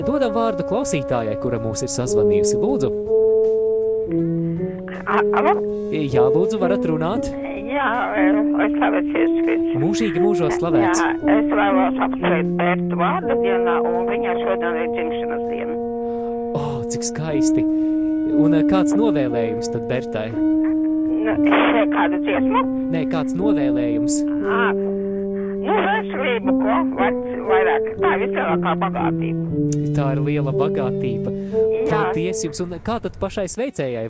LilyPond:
\new Staff \with { instrumentName = "tuba" } { \time 4/4 \tempo 4 = 59 cis'2 gis4 a4 | e8 fis8 gis4 a8 b8 cis'4 | d'4 e'4 f'8 e'8 d'8 c'8 | f4 ais2.~ |
ais4 dis'4 d'4 ais4 | dis'4 d'4 c'4 d'4 | g2 c'8 b8 a8 g8 | f8 e8 d4 g4 a4 | }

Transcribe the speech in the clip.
dodam vārdu klausītājai, kura mūs ir sazvanījusi. Lūdzu! Alo? Jā, lūdzu, varat runāt. Jā, es slavēts Jēzus. Mūžīgi mūžos slavēts. Jā, es vēlos apsveikt Bertu vārdu dienā, un viņai šodien ir dzimšanas diena. O, oh, cik skaisti! Un eh, kāds novēlējums tad Bertai? Nu, kādu dziesmu? Nē, kāds novēlējums? Ā, nu, veselību, ko? Vec, vairāk, tā vislielākā bagātība. Tā ir liela bagātība. Jā. Paldies jums! Un kā tad pašai sveicējai